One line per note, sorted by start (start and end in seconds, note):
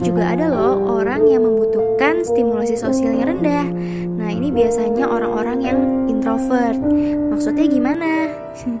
0.00 0.55 F3
0.56 1.13 G3
1.14 2.26 A3
2.26 2.83 A#3
2.84 3.36 C4
3.36 4.49 F3
4.53 5.66 A#3
5.68 6.81 C4
6.81 7.95 D4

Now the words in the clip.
juga ada loh orang yang membutuhkan stimulasi sosial yang rendah. Nah, ini biasanya orang-orang yang introvert. Maksudnya gimana?